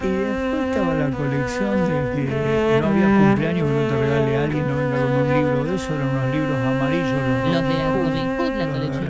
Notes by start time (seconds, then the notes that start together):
0.00 C4
1.12 B3
2.29 A3
2.83 G3
3.37 A3
4.53 B3
5.66 C4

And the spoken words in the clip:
Y después estaba la colección de que no había cumpleaños que no te regale a alguien, no venga con un libro de eso, eran unos libros amarillos, los Los Robin de la Hood, Robin Hood, la los de colección.